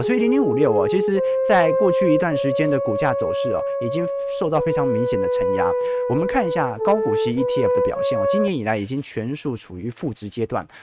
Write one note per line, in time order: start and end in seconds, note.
0.00 1.13 G#4
1.14 2.27 C5
2.28 4.54 C#5
4.54 6.77 B4
6.77 7.33 A4
7.36 7.93 B4
7.93 8.48 C#5